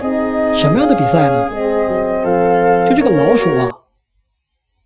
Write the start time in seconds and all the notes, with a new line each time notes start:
0.00 C4 D#4 G#4 D#5
0.75 C#4 F5
1.49 G#3 C4 D#5
1.88 F#3
2.23 F3 A4 F5
2.98 A#3 C#4 A#4 C#5
3.37 F#4